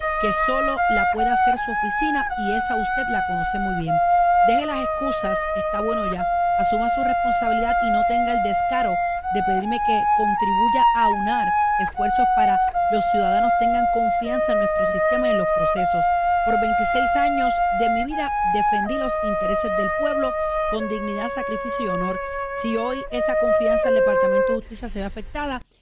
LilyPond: \new Staff \with { instrumentName = "flute" } { \time 4/4 \tempo 4 = 78 dis''4 f''8 fis''8 gis''4 fis''4~ | fis''4 f''4 dis''2 | f''1 | fis''8 gis''4 ais''4 gis''4 fis''8~ |
fis''8 f''2 dis''4.~ | dis''8 f''2. gis''8~ | gis''8 dis''2~ dis''8 cis''4~ | cis''2 dis''4 c''4 | }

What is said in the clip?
que solo la puede hacer su oficina y esa usted la conoce muy bien. Deje las excusas, está bueno ya. Asuma su responsabilidad y no tenga el descaro de pedirme que contribuya a unar esfuerzos para los ciudadanos tengan confianza en nuestro sistema y en los procesos. Por 26 años de mi vida defendí los intereses del pueblo con dignidad, sacrificio y honor. Si hoy esa confianza del Departamento de Justicia se ve afectada,